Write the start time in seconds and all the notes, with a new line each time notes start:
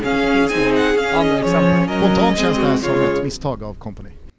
0.00 C#4 G#4 F5
0.48 C4 D#4 G#5
0.75 F#5
0.94 C#4 F5
1.19 D#5
1.42 F3 C#5
1.86 F#3 A#4 D#5
2.35 G#3 C4 G#4
2.57 F#4
2.81 C#3 G#3 F4 C#5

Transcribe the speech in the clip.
Det kanske finns några andra exempel. Spontant känns det här som ett misstag av Company.